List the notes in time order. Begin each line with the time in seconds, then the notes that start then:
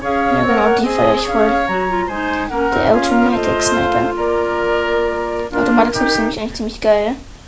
0.00 C#4 G#4 C#5 F5
0.41 C4 A#4 F#5
0.64 A#3
0.82 C4 G#4 D#5 G#5
1.22 C#4 C#5 F5
1.67 F#3 F#4 A#5
1.89 F4
2.06 G#3 D#4 C5 G#5
2.47 A#3 C#4 A#4 F#5
2.70 C4 D#4
2.89 C#4 F4 G#4 F5
3.09 A#4
3.31 A3 C5 D#5
3.72 F5
4.16 A#3 A#4 D5
5.49 A#2 D4 F4 A#4
5.92 D#3 D#4 G4